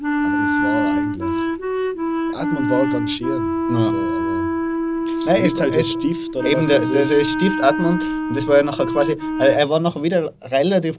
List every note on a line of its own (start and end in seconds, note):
0.00 1.17 D4
1.17 1.57 E4
1.58 1.94 F#4
1.94 2.34 E4
2.39 3.19 D4
3.19 6.36 E4
6.36 8.75 D#4
8.75 9.15 E4
9.16 9.56 D#4